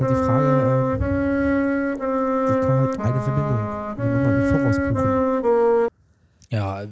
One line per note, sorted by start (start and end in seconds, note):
0.00 0.98 C4
0.99 1.97 C#4
1.99 2.97 C4
2.97 3.95 G#3
3.96 4.94 C#4
4.94 5.42 C4
5.42 5.88 A#3